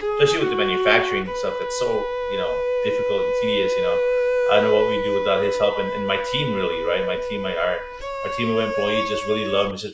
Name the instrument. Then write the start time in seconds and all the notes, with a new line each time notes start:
violin
0.00 G#4
0.41 F#4
1.26 B4
8.00 C#5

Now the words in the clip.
especially with the manufacturing stuff. That's so you know difficult and tedious. You know, I don't know what we do without his help and, and my team really, right? My team, my, our our team of employees just really love Mr.